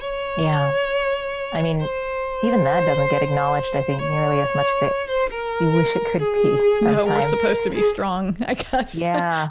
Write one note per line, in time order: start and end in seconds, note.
0.00 1.76 C#5
1.79 3.98 C5
3.98 5.07 C#5
5.07 5.29 C5
5.30 6.18 A#4
6.18 7.05 G#4
7.05 7.71 A#4
7.74 7.96 G#4